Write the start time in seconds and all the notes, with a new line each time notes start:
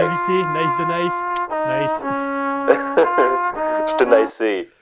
0.00 F4
1.49 D#4
2.00 C#4
3.03 F4
3.55 D#4
4.04 C#4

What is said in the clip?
invité, Nice de Nice. Nice. Je te nicé.